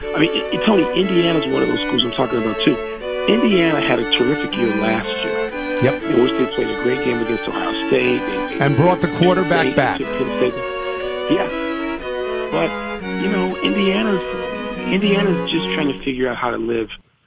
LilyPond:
<<
  \new Staff \with { instrumentName = "violin" } { \time 4/4 \tempo 4 = 120 d''2 e''4 fis''4 | e''2 d''4 e''4 | fis''4 g''4 fis''4 g''4 | e''4 fis''4. g''8 a''4 |
g''2 fis''2 | e''8 d''8 cis''4 d''4 e''4 | dis''4 f''4 fis''4 cis''4 | dis''2 cis''8 b'8 ais'4 | }
  \new Staff \with { instrumentName = "violin" } { \time 4/4 a'4 b'4 a'4. b'8 | cis''2 b'4 a'4~ | a'4 b'4 c''4 b'4 | a'1 |
b'4 a'2. | b'4 cis''4. b'4 ais'8 | b'2 ais'4 cis''4 | b'4. ais'8 gis'4 fis'4 | }
  \new Staff \with { instrumentName = "viola" } { \time 4/4 fis'2 e'4 d'4 | a'2 fis'4 e'4 | d'2 a'4 d'4 | e'4 d'2 e'4 |
d'4 e'4 d'4. cis'8 | b4 fis'2 e'4 | fis'4 gis'4 cis'4 fis'4~ | fis'4 b4 cis'2 | }
  \new Staff \with { instrumentName = "cello" } { \time 4/4 d'8 cis'8 b4 cis'4 d'4 | a2 b4 cis'4 | d'4 g4 a4 b4 | cis'4 d'2 cis'4 |
b4 cis'4 d'2 | gis4 ais4 b4 cis'4 | b8 a8 gis4 fis4 ais4 | b8 ais8 gis8 fis8 f4 fis4 | }
>>